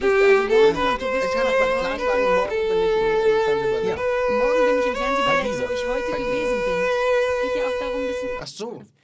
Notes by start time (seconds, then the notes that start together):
0.01 G4
0.48 A4
0.73 B4
0.99 C5
1.97 B4
2.49 A4
3.96 B4
4.94 C#5
5.43 B4